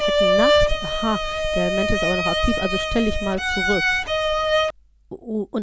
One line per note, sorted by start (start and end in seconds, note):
0.00 0.67 D5
0.67 3.36 D#5
3.37 4.04 F#5
4.07 4.70 D#5